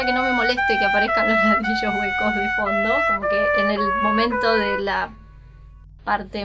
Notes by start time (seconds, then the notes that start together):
0.00 F#5
0.56 G5
1.07 E5
1.63 F#5
2.65 E5
3.21 D5
3.76 C#5
4.30 B4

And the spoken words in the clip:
de que no me moleste que aparezcan los ladrillos huecos de fondo, como que en el momento de la parte